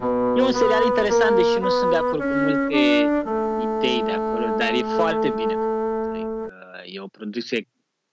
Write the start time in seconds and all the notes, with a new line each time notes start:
0.00 B2
0.53 B3
1.08 A#3
1.60 B3
2.18 C#4
2.71 D4
3.24 A3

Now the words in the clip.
E un serial interesant, deși nu sunt de acord cu multe idei de acolo, dar e foarte bine făcut. Adică e o producție...